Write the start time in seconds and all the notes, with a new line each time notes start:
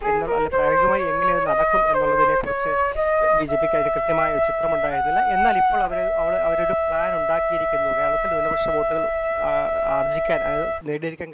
0.01 G#4
0.26 A#4
0.51 C5
0.98 C#5
1.46 D#5
1.93 C5
2.45 C#5
2.94 D#5
3.47 E5
4.90 F#5
5.89 E5